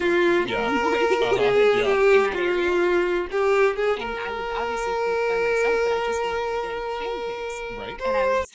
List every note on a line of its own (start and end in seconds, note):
0.00 0.46 F4
0.48 1.38 A#4
1.38 1.84 G#4
1.84 2.31 G4
2.33 3.27 F4
3.31 3.76 G4
3.76 3.99 G#4
3.99 7.98 A#4
7.99 8.45 C5